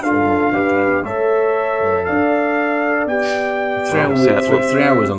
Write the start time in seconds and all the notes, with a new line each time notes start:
0.00 D4 F4 A4 F5
0.52 G4 B4
1.03 A3 A4 C#5 E5
2.05 D4 D5 F5
3.06 B3 G4 G5
4.09 C4 C5 E5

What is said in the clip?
four. Yeah, yeah. Don't tell anyone. Yeah, yeah. Three, Well, hour so, three, well- three hours on